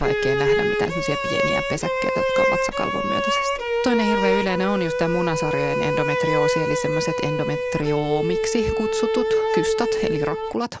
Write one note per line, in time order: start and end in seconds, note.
0.01 0.88 G#4
0.88 1.78 C#5
1.81 2.71 C5
2.71 3.58 C#5
3.58 4.47 A#4
4.47 7.82 B4
7.84 10.53 A4